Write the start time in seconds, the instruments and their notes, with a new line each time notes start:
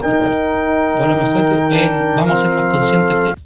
0.00 tuba D#4, trombone D#4, horn A#4, trumpet G5
1.13 tuba D#3
1.70 trombone D4
2.23 tuba F3, trombone C4, trumpet F5
2.78 horn A4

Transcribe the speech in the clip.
a costar? O a lo mejor eh, vamos a ser más conscientes de,